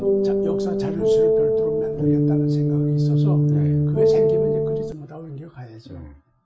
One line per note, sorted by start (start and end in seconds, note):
0.00 0.98 G3
0.98 1.97 A3
1.98 3.94 D3
3.94 4.92 A3